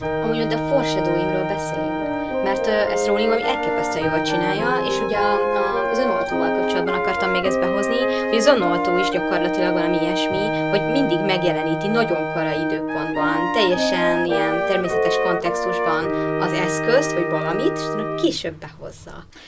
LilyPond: <<
  \new Staff \with { instrumentName = "trumpet" } { \time 4/4 \tempo 4 = 105 g''1~ | g''4 f''2 g''4 | gis''2 g''2 | f''4 dis''2 f''4 |
g''1~ | g''2~ g''8 gis''8 ais''4 | gis''4 g''4 dis''4 d''4 | dis''1 | }
  \new Staff \with { instrumentName = "horn" } { \time 4/4 ais'1 | c''2 ais'2 | gis'8 ais'8 c''4 cis''4 gis'4~ | gis'8 ais'8 c''2 ais'4~ |
ais'1~ | ais'1 | dis''4 d''4 c''4 ais'4~ | ais'1 | }
  \new Staff \with { instrumentName = "trombone" } { \time 4/4 dis'1~ | dis'2 d'4 dis'8 d'8 | c'4 f'2 dis'4 | f'4 g'4 gis'4 f'4 |
dis'1~ | dis'2. f'4 | dis'4 g'4 fis'4 f'4 | g'1 | }
  \new Staff \with { instrumentName = "tuba" } { \time 4/4 dis2. dis'8 d'8 | c'8 ais8 gis4 ais4 dis4 | f8 g8 gis4 ais4 c'4 | cis'4 c'2 d'4 |
dis'2 dis2~ | dis2 dis'4 d'4 | c'4 ais4 a4 ais4 | dis1 | }
>>